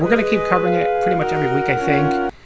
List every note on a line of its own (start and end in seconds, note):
0.00 1.18 G#3
0.00 1.17 G#4
0.00 1.18 B4
0.00 0.58 D#5
0.63 1.20 F5
1.17 1.75 D#4
1.17 1.75 F#4
1.17 2.30 A#4
1.17 2.30 F#5
1.76 2.30 C#4
1.76 2.30 F4